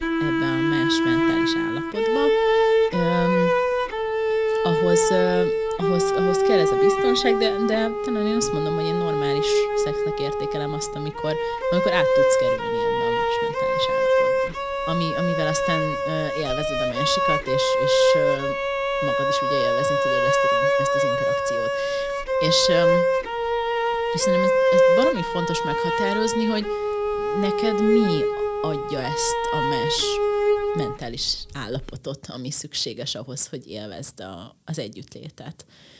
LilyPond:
\new Staff \with { instrumentName = "violin" } { \time 4/4 \tempo 4 = 62 e'2 a'4 b'4 | a'2 g'2 | gis'2.~ gis'8 ais'8 | c''4 ais'4 c''4 cis''4~ |
cis''4 dis''8 cis''8 c''4 cis''4~ | cis''2. c''4 | ais'4 c''4 ais'4. gis'8~ | gis'2 ais'4 gis'4 | }